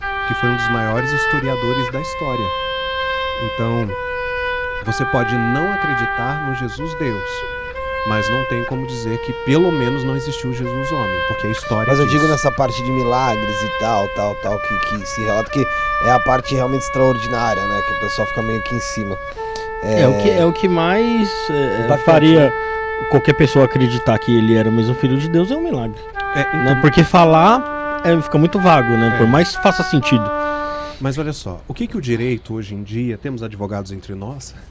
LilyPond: \new Staff \with { instrumentName = "oboe" } { \time 4/4 \tempo 4 = 62 g'4 a'8 b'8 c''2 | b'4 g'2 b'4 | c''4 ais'2 c''4 | d''4 c''2 d''8 cis''8 |
d''4 cis''2. | a'1~ | a'2. g'4 | d'4. g'4 fis'8 d'4 | }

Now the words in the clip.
que foi um dos maiores historiadores da história. Então, você pode não acreditar no Jesus Deus, mas não tem como dizer que pelo menos não existiu Jesus homem, porque a história Mas eu diz. digo nessa parte de milagres e tal, tal, tal, que, que se relata que é a parte realmente extraordinária, né? Que o pessoal fica meio que em cima. É, o, que, é o que mais é, faria qualquer pessoa acreditar que ele era mesmo filho de Deus é um milagre. É, né? então, Porque falar é, fica muito vago, né? É. Por mais que faça sentido. Mas olha só, o que, que o direito hoje em dia, temos advogados entre nós,